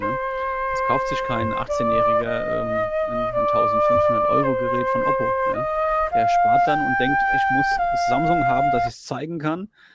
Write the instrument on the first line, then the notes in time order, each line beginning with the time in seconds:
flute
0.00 C5
1.68 D5
2.24 D#5
3.33 D5
4.43 C5
5.53 D#5
6.11 F5
6.67 G5
7.78 F5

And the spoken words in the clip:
Ja. Es kauft sich kein 18-Jähriger ähm, ein, ein 1500 Euro Gerät von Oppo. Ja. Der spart dann und denkt, ich muss Samsung haben, dass ich es zeigen kann.